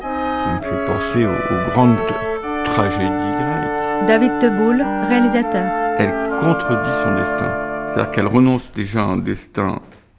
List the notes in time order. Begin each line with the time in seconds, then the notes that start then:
0.00 C4 D#4 D#5 G#5
0.59 C#4 G#4 C#5 E5
1.20 G#3 B4 D5
1.79 A3 A4 C#5
2.41 D4 D5 F#5
3.01 D4 A4
3.59 D3
4.78 G3 A#4 G5
5.41 A3 A4 F5
6.00 C#4 G4 E5
6.28 F4 D5
6.59 D3 A3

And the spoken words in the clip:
qui me fait penser aux, grandes tragédies grecques. David Teboul, réalisateur. Elle contredit son destin. C'est-à-dire qu'elle renonce déjà à un destin